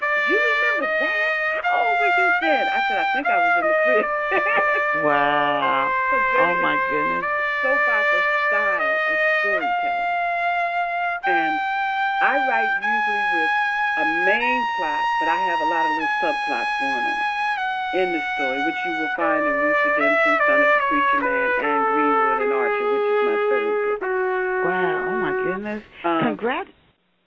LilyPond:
\new Staff \with { instrumentName = "trumpet" } { \time 4/4 \tempo 4 = 75 d''4 dis''4 f''4 g''4 | f''8 dis''8 d''2 c''4~ | c''4 d''2 dis''4 | f''2 g''2 |
gis''2 ais''2 | gis''2 fis''2 | d''4 e''8 d''8 cis''8 b'8 a'4 | gis'2 fis'2 | }